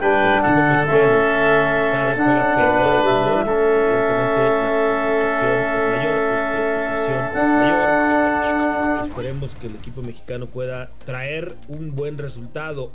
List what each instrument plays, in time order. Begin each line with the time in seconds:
0.00 tuba G3, trombone D4, oboe B4, clarinet G5
0.41 tuba D3, oboe A4, clarinet F#5
0.85 tuba A3, trombone C#4, clarinet E5
2.16 tuba D4, trombone D4, clarinet F#5
2.37 tuba C#4
2.58 tuba B3, oboe B4
2.82 tuba A3
3.02 tuba G3, clarinet E5
3.44 tuba A3, trombone C#4, oboe A4
7.33 tuba D4, trombone D4, clarinet F#5